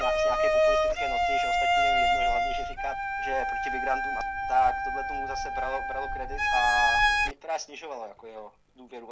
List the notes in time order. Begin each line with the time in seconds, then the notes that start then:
0.00 D#5
0.95 F5
2.76 G5
6.37 G#5